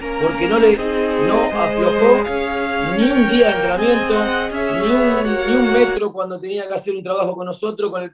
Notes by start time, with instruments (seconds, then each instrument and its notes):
0.00 cello A#3, viola C#4, violin A#4 A#5
0.75 cello C4, viola D#4, violin G#4 D#5
1.49 cello G#3, viola G#4, violin C5
2.23 cello C#4, violin C#5 F5
2.98 viola A#4, violin G5
3.40 cello A#3
3.75 cello C4, viola G#4, violin D#5 G#5
4.11 violin F#5
4.50 cello C#4, violin C#5 E5
4.88 cello B3
5.24 cello A#3, viola F#4, violin F#5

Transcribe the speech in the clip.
porque no le no aflojó ni un día de entrenamiento, ni un, ni un metro cuando tenía que hacer un trabajo con nosotros, con el